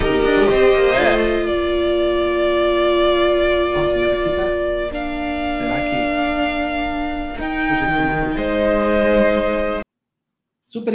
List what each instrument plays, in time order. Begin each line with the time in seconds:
0.00 cello D#4, viola G4, violin A#4 D#5
0.24 cello D4
0.49 cello C4, violin C5
0.74 cello A#3
0.96 cello A3, viola F4
1.45 cello A#3, violin A#4 D5
4.91 viola D4, violin F5
7.39 cello D#4, viola D#4, violin G5
7.87 cello D#3
8.35 cello G#3, violin C5 D#5